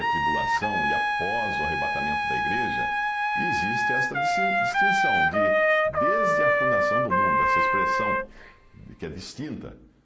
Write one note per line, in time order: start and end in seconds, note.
0.00 0.59 A#5
0.61 4.13 G#5
4.13 4.72 F5
4.73 5.32 G5
5.32 5.91 D#5
5.94 7.09 D5
7.09 8.27 C5